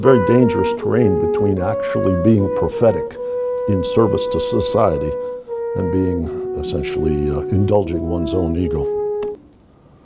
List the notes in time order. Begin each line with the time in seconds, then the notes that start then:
0.02 B4
0.39 A#4
0.79 G#4
1.56 C#5
2.36 B4
2.71 A#4
3.14 B4
5.47 A#4
6.22 F#4
7.80 E4
8.57 G#4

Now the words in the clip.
very dangerous terrain between actually being prophetic in service to society and being essentially uh, indulging one's own ego.